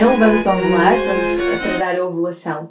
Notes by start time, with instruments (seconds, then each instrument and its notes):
0.00 cello G#3, viola D#4, violin B4 G#5
0.22 viola F4
0.44 cello F#3, viola F#4, violin A#4 A#5
0.90 cello G#3, violin C5 G#5
1.15 viola F4
1.36 cello A#3, violin C#5 F#5
1.58 cello C4, viola D#4, violin D#5